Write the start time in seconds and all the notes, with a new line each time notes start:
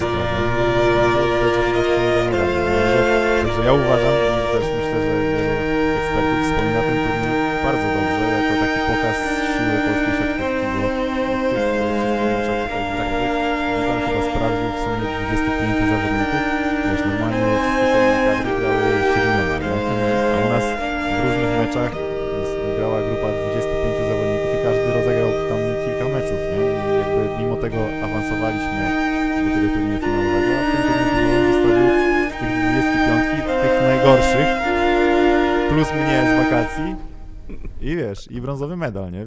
0.00 A#2 F4 A#4 D5
1.14 A#3
1.72 D#5
2.31 A3 C5 F5
3.44 A#3 A#4 D5
4.61 D#3 D#4 G5
8.07 D#4
9.24 D4
10.37 C4 C5
11.54 G#3 F5
12.67 A#3 D4 A#4
14.98 D#4 G5
16.16 D4
17.29 C4 C5 G#5
18.44 A#3 G4 G5
19.60 G#3 C5 F5
20.76 A#3 D4 A#4
21.92 D#3 G4 D#5
26.55 G4
27.69 D#4 A#4 G5
28.87 D#4
30.01 D4 F4 A#5
30.59 D#4
31.15 F4
31.74 G#5
32.28 D#4 G5
33.45 C4 C5 F5
34.58 D4 A#4
34.65 F4
35.75 D#4 G5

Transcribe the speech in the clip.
składem i było widać, że po prostu nie dają rady, no także, także ja uważam i też myślę, że wielu ekspertów wspomina ten turniej bardzo dobrze, jako taki pokaz siły polskiej siatkówki, bo bo w tych e, wszystkich meczach tutaj tak. grupowych tak. Vidal chyba sprawdził w sumie 25 zawodników. Wiesz, normalnie wszystkie te inne kadry grały siedmioma, nie? Mhm. A u nas w różnych meczach grała grupa 25 zawodników i każdy rozegrał tam kilka meczów, nie? I jakby mimo tego awansowaliśmy do tego turnieju finałowego, a w tym turnieju finałowym wystawił z tych 25 tych najgorszych, plus mnie z wakacji i wiesz, i brązowy medal, nie?